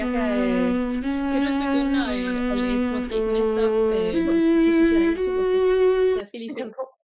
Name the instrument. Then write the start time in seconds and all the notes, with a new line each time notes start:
viola
0.00 B3
1.03 C#4
2.05 B3
3.10 A3
4.13 E4
5.15 F#4